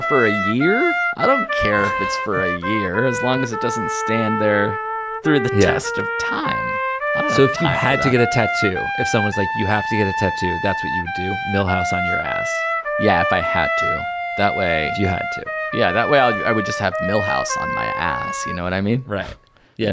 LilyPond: \new Staff \with { instrumentName = "trumpet" } { \time 4/4 \tempo 4 = 103 e''4 f''4 e''8 d''8 c''4 | d''8 c''8 b'4 a'2~ | a'4 g'4 ais'4 c''4 | d''4 e''4 f''4 g''4 |
a''2. g''4 | f''4 e''4 d''4 e''4 | f''2~ f''8 dis''8 d''4~ | d''4 dis''4 c''4 cis''4 | }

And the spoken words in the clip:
for a year. I don't care if it's for a year, as long as it doesn't stand there through the Yeah. test of time. I don't So if you had to get a tattoo, if someone's like you have to get a tattoo, that's what you would do. Millhouse on your ass. yeah, if I had to, that way, If you had to, yeah, that way I'll, I would just have Milhouse on my ass. You know what I mean? right? Yeah,